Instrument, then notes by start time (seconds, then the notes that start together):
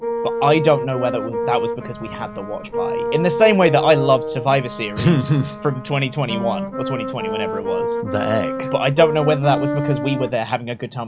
bassoon
0.00 A#3
0.88 C4
1.31 A#3
1.79 G#3
2.71 A#3
3.58 D#3
4.46 G#3
6.27 G3
6.70 C4
7.17 A3
7.62 A#3
8.04 C4
8.96 A#3
9.17 C4
9.41 D4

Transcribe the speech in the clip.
but I don't know whether it was, that was because we had the watch party. In the same way that I loved Survivor Series from 2021 or 2020, whenever it was. the egg. But I don't know whether that was because we were there having a good time